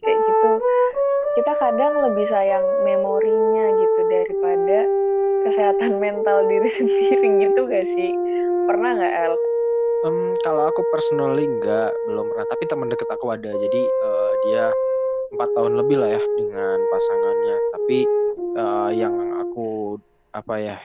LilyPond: \new Staff \with { instrumentName = "horn" } { \time 4/4 \tempo 4 = 98 a'4 b'8 cis''8 d''2 | cis''4 a'2 g'4~ | g'2 a'4 g'4~ | g'8 f'2~ f'8 ais'4~ |
ais'1~ | ais'2 c''2~ | c''4 gis'2 ais'4~ | ais'4 gis'4 f'2 | }